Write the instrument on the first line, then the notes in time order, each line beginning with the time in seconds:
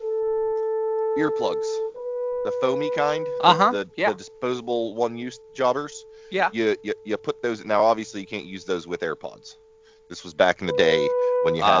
horn
0.00 A4
1.94 B4
3.88 A4
10.65 B4